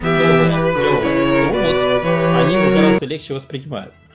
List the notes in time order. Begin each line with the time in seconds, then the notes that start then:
0.00 E3 B3 G4 E5
0.49 G4 B4
0.75 D3 F#4
1.00 C#3 E4 C#5
1.28 A#4
1.49 B2 F#4 B4 D5
2.02 E3 G4 C#5
2.52 F#3 F#4 A#4
2.75 E4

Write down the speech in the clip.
новое, клевое, то вот они его гораздо легче воспринимают.